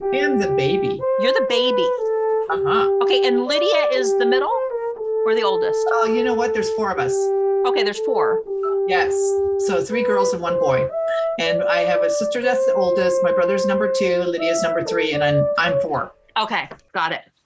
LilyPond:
\new Staff \with { instrumentName = "horn" } { \time 4/4 \tempo 4 = 121 g'2 c''4 b'4 | a'4 g'2 d''4 | g'4 c''8 ais'8 a'2~ | a'2 g'2 |
a'4 g'2. | b'4 c''4 e''4 d''4~ | d''4 c''2.~ | c''4 e''4 a'8 d''4 cis''8 | }